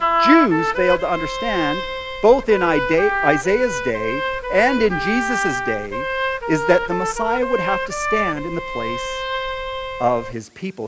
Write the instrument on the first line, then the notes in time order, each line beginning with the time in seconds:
oboe
0.00 E4
0.50 A4
0.74 B4
0.98 C5
2.48 B4
2.96 G4
3.44 B4
3.93 C5
4.42 B4
4.89 G4
5.91 C5
6.41 A#4
6.89 A4
7.15 A#4
7.39 C5
7.89 D5
8.35 C5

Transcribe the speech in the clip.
Jews failed to understand, both in Isaiah's day and in Jesus' day, is that the Messiah would have to stand in the place of his people.